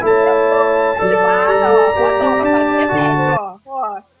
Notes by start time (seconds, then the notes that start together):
0.00 A3 E4 A5
0.07 C#5
0.98 F#3 A4 D5
1.46 G3 A#5
1.67 A3
1.95 A#3 G4
2.19 C4
2.41 D4 A5
2.88 D3 F#4
3.16 C5